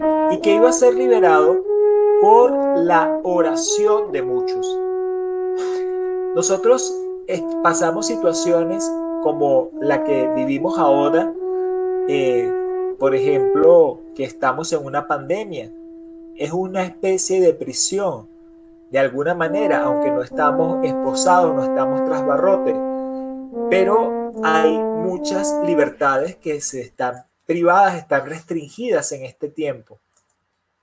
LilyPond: \new Staff \with { instrumentName = "horn" } { \time 4/4 \tempo 4 = 74 dis'8 e'8 fis'4 gis'4 cis'8 dis'8 | e'8 gis'8 fis'2.~ | fis'4 e'2. | dis'4 e'4 fis'2 |
g'4 e'2.~ | e'1 | d'4 c'2.~ | c'4 ais4 a4 d'4 | }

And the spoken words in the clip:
y que iba a ser liberado por la oración de muchos. Nosotros pasamos situaciones como la que vivimos ahora, eh, por ejemplo, que estamos en una pandemia. Es una especie de prisión, de alguna manera, aunque no estamos esposados, no estamos tras barrote, pero hay muchas libertades que se están privadas, están restringidas en este tiempo.